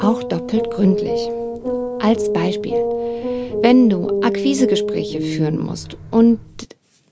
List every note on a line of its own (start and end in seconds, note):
0.00 0.54 B3
0.55 0.82 A#3
0.84 1.06 G#3
1.06 1.60 A#3
1.63 2.13 B3
2.13 2.66 G#3
2.69 3.22 A#3
3.22 3.48 B3
3.50 4.03 G#3
4.04 4.56 G3
4.56 5.09 G#3
5.09 5.63 D#3